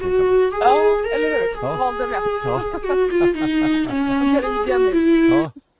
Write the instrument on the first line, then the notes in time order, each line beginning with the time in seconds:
viola
0.00 F#4
0.51 G#4
1.04 A#4
1.54 G#4
2.83 F#4
3.10 F4
3.34 D#4
3.88 C#4
4.42 G#4
4.67 F#4
4.92 E4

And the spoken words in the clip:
tänka mig. Ja, eller hur? Ja. Valde rätt. Ja, Från Karibien hit. ja.